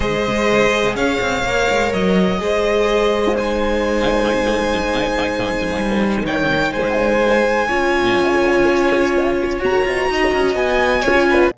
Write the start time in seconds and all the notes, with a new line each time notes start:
0.00 G#3 G#4 C5 D#5
0.95 C#4 C#5 F5
1.21 C4
1.43 A#3 A#4
1.71 G#3
1.93 F#3 D#5
2.39 G#3 G#4 C5
3.37 D#4 G#5
5.75 G3
6.24 D#3 C#5 G5
6.72 G#3 C5 G#5
7.67 C#4 F4 C#5
9.58 F#4 A#5
9.84 F4
10.08 D#4 D#5
10.33 C#4
10.54 B3 G#5
11.01 C#4 F4 C#5
11.29 B4